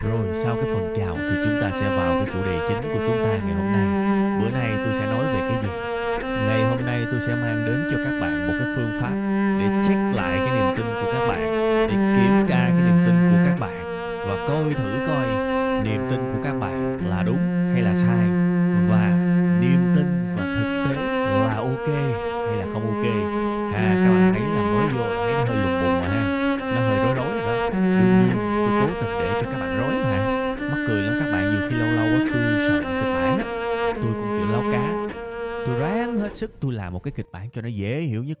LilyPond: \new Staff \with { instrumentName = "cello" } { \time 4/4 \tempo 4 = 53 a4 d'8 c'8 ais8 a8 g4 | c'4 ais8 c'8 d'2 | g4 c'8 ais8 a8 g8 f4 | ais4 c'4 c4 f4~ |
f2 cis'8 c'8 ais4 | gis4 fis8 gis8 ais8 c'8 cis'8 c'8 | ais8 fis8 gis8 ais8 c'4 d'4 | dis'8 d'8 c'8 ais8 gis4 ais4 | }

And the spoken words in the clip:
Rồi, sau cái phần chào thì chúng ta sẽ vào cái chủ đề chính của chúng ta ngày hôm nay. Bữa nay tôi sẽ nói về cái gì? Ngày hôm nay tôi sẽ mang đến cho các bạn một cái phương pháp để check lại cái niềm tin của các bạn, để kiểm tra cái niềm tin của các bạn và coi thử coi niềm tin của các bạn là đúng hay là sai? Và niềm tin và thực tế là ok hay là không ok? Ha, các bạn thấy là mới vô là thấy nó hơi lùng bùng mà ha. Nó hơi rối rối rồi đó. Đương nhiên, tôi cố tình để cho các bạn rối mà mắc cười lắm các bạn, nhiều khi lâu lâu á, tôi soạn kịch bản á. Tôi cũng kiểu lau cá. Tôi ráng hết sức tôi làm một cái kịch bản cho nó dễ hiểu nhất